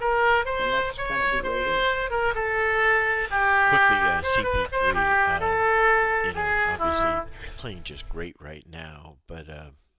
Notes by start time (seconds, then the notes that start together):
0.00 A#4
0.45 C5
0.97 C#5
1.43 C5
2.10 A#4
2.34 A4
3.30 G4
4.22 C5
4.43 B4
4.71 C5
4.93 G4
5.40 A4
6.34 G#4
6.78 E4